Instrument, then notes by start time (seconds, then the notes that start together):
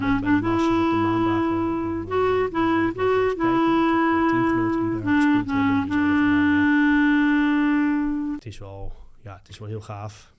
clarinet
0.00 C#4
0.23 D4
0.41 E4
2.07 F#4
2.51 E4
2.95 F#4
3.36 E4
5.02 D4
5.44 C#4
5.87 D4